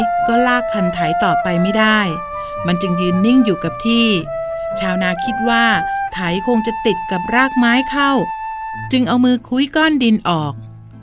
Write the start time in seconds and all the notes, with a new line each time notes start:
0.00 F5
0.47 E5
0.95 F5
1.41 E5
1.88 D5
4.24 E5
5.16 G5
6.10 A5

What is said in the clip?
ก็ลากคันไถต่อไปไม่ได้มันจึงยืนนิ่งอยู่กับที่ชาวนาคิดว่าไถคงจะติดกับรากไม้เข้าจึงเอามือคุ้ยก้อนดินออก